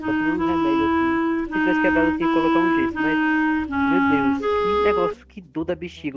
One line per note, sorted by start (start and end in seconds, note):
0.00 0.37 D#4
0.37 1.47 E4
1.49 2.18 D#4
2.18 2.91 E4
2.93 3.66 D#4
3.68 4.39 C#4
4.39 5.13 G#4